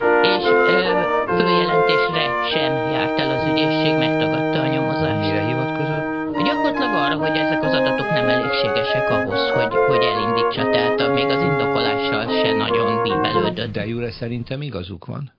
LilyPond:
<<
  \new Staff \with { instrumentName = "trumpet" } { \time 4/4 \tempo 4 = 142 ais'4 f''4 d''4 c''4 | f''4 d''4 g''2~ | g''1~ | g''2. ais''4 |
gis''4 g''4 gis''2 | f''8 fis''8 gis''4 fis''4 f''8 dis''8 | cis''4 dis''4 f''2~ | f''4 dis''4 cis''4 c''4 | }
  \new Staff \with { instrumentName = "horn" } { \time 4/4 f'2 ais'4 a'4 | c''4 ais'2.~ | ais'1~ | ais'1~ |
ais'2 c''4 dis''4 | cis''4 dis''4 cis''4 c''4 | ais'4 gis'2.~ | gis'4 a'4 ais'4. a'8 | }
  \new Staff \with { instrumentName = "trombone" } { \time 4/4 d'4 c'4 d'8 dis'8 f'4~ | f'2 dis'2~ | dis'1~ | dis'2. f'8 dis'8 |
f'4 dis'2 gis'4~ | gis'2 cis'8 dis'8 f'4~ | f'4 dis'4 cis'2~ | cis'4 dis'4 f'4 fis'8 f'16 dis'16 | }
  \new Staff \with { instrumentName = "tuba" } { \time 4/4 ais4 a4 ais4 f4 | a4 ais4 dis'2 | dis1~ | dis2 dis'4 d'4~ |
d'4 dis'4 c'4 gis8 c'8 | cis'4. c'8 ais4 a4 | ais4 c'4 cis'4 cis4 | cis'4 c'4 ais4 dis8 f8 | }
>>